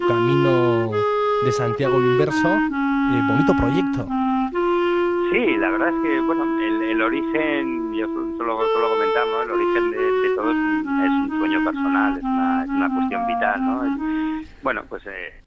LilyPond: \new Staff \with { instrumentName = "clarinet" } { \time 4/4 \tempo 4 = 133 f'2 gis'2 | fis'4 dis'4 cis'2~ | cis'4 c'4 f'2 | e'1~ |
e'2. a'4~ | a'4 f'4 fis'4 dis'4 | cis'4 dis'4 cis'4 c'4 | cis'8 c'8 ais4 c'8 cis'8 dis'4 | }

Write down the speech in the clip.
camino de Santiago Inverso. Eh, bonito proyecto. Sí, la verdad es que, bueno, el, el origen, yo solo, solo comentar, ¿no? El origen de, de, todo es un, es un sueño personal, es una, es una cuestión vital, ¿no? El, bueno, pues eh,